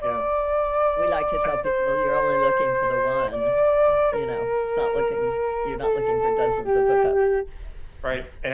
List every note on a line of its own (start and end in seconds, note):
0.00 1.63 D5
1.63 3.30 C5
3.31 4.12 D5
4.12 5.79 A#4
5.81 6.64 A4
6.64 7.47 G4